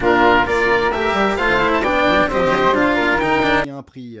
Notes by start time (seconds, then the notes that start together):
0.00 A#2 D4 F4 A#4
0.45 A#3 F4 A#4 D5
0.91 A3 G4 E5
1.13 G3
1.36 A3 F4 C5 F5
1.59 E4
1.73 A5
1.81 B3 D4 D5 G5
2.26 C4 G4 C5
2.32 D#5
2.72 D4 F4 F5
2.95 A#4
3.19 D#4 G5
3.42 D4